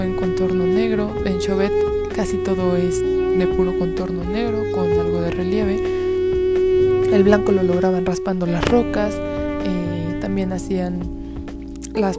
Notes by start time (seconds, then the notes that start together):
0.00 F#4
1.09 G#4
2.11 F#4
4.23 G#4
5.25 F#4
8.45 D4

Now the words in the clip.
en contorno negro. En Chauvet casi todo es de puro contorno negro con algo de relieve. El blanco lo lograban raspando las rocas, eh, también hacían las